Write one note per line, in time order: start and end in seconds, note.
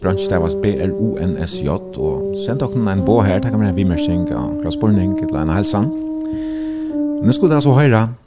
0.00 1.48 G3
1.50 1.97 F#3
1.97 2.95 G3
2.96 3.92 C4
3.92 4.90 D4
4.92 6.89 D#4
6.89 7.86 D4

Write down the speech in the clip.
Brunch det var B-R-U-N-S-J. Og send dere en bo her, takk med en vimersing og krasporning, et la en helsan. Nå skulle det altså høre